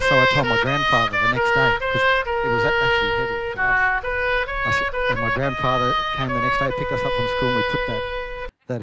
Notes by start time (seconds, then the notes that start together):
0.00 C5
0.43 A#4
0.66 D#5
1.12 D5
1.35 A#4
1.80 C5
2.25 A#4
3.56 F#4
4.03 B4
4.46 C#5
4.93 B4
5.15 C#5
5.42 D#5
6.27 C#5
6.69 B4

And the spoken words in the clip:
so I told my grandfather the next day because it was actually heavy for us. Said, and my grandfather came the next day, picked us up from school, and we put that, that